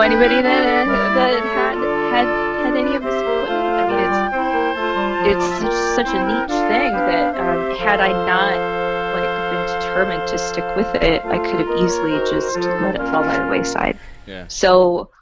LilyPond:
<<
  \new Staff \with { instrumentName = "flute" } { \time 4/4 \tempo 4 = 139 g''4 fis''4 e''2 | d''2. e''4 | f''4 g''2 a''4~ | a''4 g''2 f''4~ |
f''4 e''4 f''2~ | f''1~ | f''2. dis''8 cis''8 | c''2 ais'2 | }
  \new Staff \with { instrumentName = "oboe" } { \time 4/4 b'4 a'8 d''4. cis''4 | a'2~ a'8 b'8 c''4~ | c''4 d''4 c''2~ | c''8 d''16 e''16 d''4 c''8 ais'8 a'4 |
g'4 c''2.~ | c''1~ | c''2. ais'4~ | ais'4 a'4 f'2 | }
  \new Staff \with { instrumentName = "clarinet" } { \time 4/4 d'8 e'8 fis'8 a'8 ais'8 e'8 a'8 g'8 | f'2. g'4 | f'2 e'4 f'4~ | f'2 e'4 f'4 |
d'4 g'4 a'2~ | a'1~ | a'2 f'2 | fis'4 f'8 dis'8 cis'2 | }
  \new Staff \with { instrumentName = "bassoon" } { \time 4/4 b8 cis'8 d'4 g4 a4 | d2 d'4 c'8 ais8 | a4 ais8 g8 c'8 ais8 a8 g8 | f4 ais4 c'4 d'4 |
b4 c'4 f2~ | f1~ | f2 a4 ais4 | dis4 f4 ais,2 | }
>>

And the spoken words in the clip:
anybody that uh, that had had had any of this equipment i mean Right. it's it's such such a niche thing that um had i not like been determined to stick with it i could have easily just let it fall by the wayside yeah. so